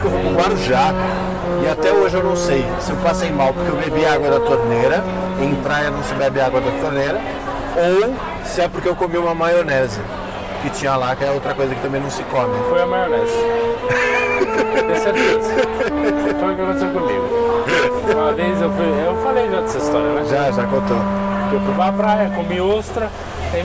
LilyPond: \new Staff \with { instrumentName = "bassoon" } { \time 4/4 \tempo 4 = 85 fis,4 fis4 f8 dis8 f4 | fis4 f8 dis8 ais4 fis4 | gis4 cis2 fis4~ | fis1~ |
fis4. b4 ais4 b8~ | b8 a2 d'4 cis'8 | b8 ais8 b8 a8 g4 a4 | d4 g2. | }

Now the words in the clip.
que eu fui pro Guarujá, e até hoje eu não sei se eu passei mal porque eu bebi água da torneira, em praia não se bebe água da torneira, ou se é porque eu comi uma maionese que tinha lá, que é outra coisa que também não se come. Foi a maionese. Tenho certeza. Foi o que aconteceu comigo. Uma vez eu fui. Eu falei já dessa história, né? Já, já contou. Eu fui pra praia, comi ostra, aí